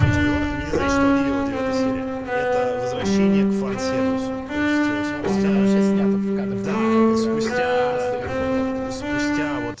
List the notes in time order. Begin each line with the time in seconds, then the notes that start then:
0.00 D4
0.77 C#4
1.51 C4
2.25 B3
3.02 G3
3.74 C4
4.49 D4
5.25 G3
6.71 A3
7.49 B3
8.27 C4
9.01 D4